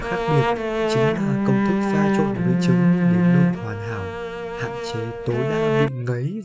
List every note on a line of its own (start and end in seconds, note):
0.01 0.56 A#3
0.56 1.15 A3
1.17 2.34 G3
2.37 3.53 F3
3.53 5.30 A#3
5.32 5.88 A3